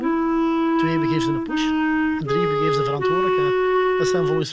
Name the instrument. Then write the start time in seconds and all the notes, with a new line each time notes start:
clarinet
0.00 E4
1.46 D#4
2.25 G#4
2.98 F#4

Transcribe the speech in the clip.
hun. Twee, we geven ze een push. En drie, we geven ze verantwoordelijkheid. Dat zijn volgens